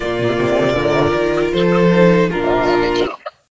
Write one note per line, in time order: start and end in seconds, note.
0.00 0.38 A#2
0.00 0.74 A#3
0.00 0.75 F4
0.00 1.51 D5
0.38 0.74 C3
0.74 1.12 D3
0.74 1.90 F4
0.74 1.53 A#4
1.14 1.53 D#3
1.52 2.31 F3
1.52 2.30 A4
1.52 2.29 C5
1.92 2.31 D#4
2.30 3.07 A#2
2.30 3.07 D4
2.30 3.07 F4
2.30 3.07 A#4